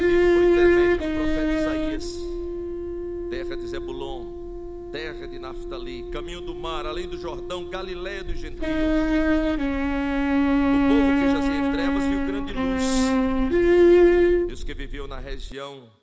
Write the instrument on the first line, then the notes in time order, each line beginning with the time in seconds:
viola
0.00 F4
1.00 D#4
1.96 F4
8.61 D#4
9.57 C#4
12.54 C4
13.50 F4